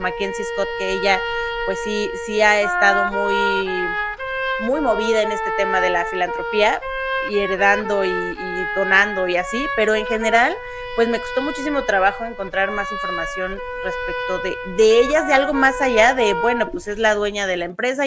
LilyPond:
\new Staff \with { instrumentName = "oboe" } { \time 4/4 \tempo 4 = 115 ais'1~ | ais'4 f'4 ais'4 gis'4 | c''4 ais'4 a'2 | ais'4 c''4 cis''8 b'8 a'4 |
gis'2 cis''4 b'8 ais'8 | b'1 | cis''2 b'2~ | b'8 cis''8 fis'8. ais'16 b'4 ais'4 | }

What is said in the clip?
Mackenzie Scott, que ella pues sí, sí ha estado muy, muy movida en este tema de la filantropía y heredando y, donando y así, pero en general, pues me costó muchísimo trabajo encontrar más información respecto de, de ellas, de algo más allá de, bueno, pues es la dueña de la empresa